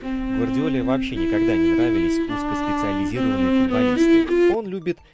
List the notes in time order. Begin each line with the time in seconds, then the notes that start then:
0.02 C4
1.16 E4
2.28 D4
3.15 C4
3.69 B3
3.96 E4
4.28 F4